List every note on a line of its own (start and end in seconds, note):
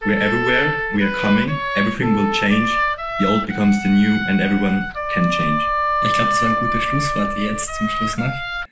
0.01 0.99 A4
0.99 1.47 B4
1.47 1.96 C#5
2.00 2.49 A4
2.49 2.97 D5
2.97 3.46 E5
3.49 4.94 F#5
4.94 7.66 D5
7.66 8.16 D#5
8.17 8.66 F5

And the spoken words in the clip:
We're everywhere, we are coming, everything will change, the old becomes the new and everyone can change. Ja, ich glaube, das war ein gutes Schlusswort jetzt zum Schluss noch.